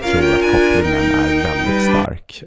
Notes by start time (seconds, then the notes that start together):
0.00 C#4 F4 A#4 F5
0.21 G5
0.41 D4 G#5
0.83 D#4 G5
1.64 G3 B4
1.86 D4